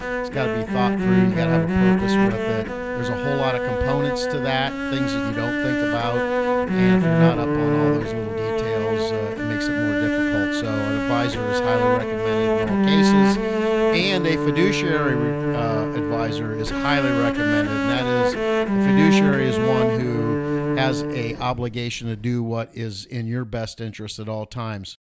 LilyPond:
\new Staff \with { instrumentName = "cello" } { \time 4/4 \tempo 4 = 90 b8 a8 g8 fis8 e8 fis8 g8 a8 | b2. cis'4 | d'4 b4 fis8 e8 d4 | a2 d'2 |
cis'4 b4 a4 g4 | a4 d2.~ | d4 cis'4 d'8 cis'8 b8 a8 | g4 a4 d2 | }